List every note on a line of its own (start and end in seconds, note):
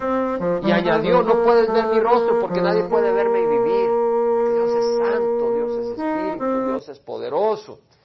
0.00 0.39 C4
0.39 0.60 F3
0.62 0.82 G3
0.83 1.03 A3
1.03 1.23 F3
1.24 1.65 A#3
1.66 2.03 A3
2.03 2.44 A#3
2.49 2.88 F3
2.88 5.96 A#3
5.96 6.37 D#4
6.38 6.79 C4